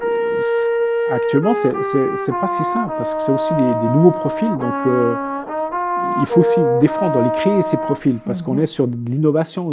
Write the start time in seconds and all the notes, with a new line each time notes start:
0.00 A#4
1.42 G#4
1.73 G4
2.30 F4
2.87 D#4
4.61 C#4
5.47 D#4
5.71 F4
6.28 A#3
6.86 D#4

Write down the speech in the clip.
actuellement, c'est pas si simple parce que c'est aussi des, nouveaux profils. Donc, il faut aussi, doit les créer, ces profils, parce qu'on mhm. est sur de l'innovation.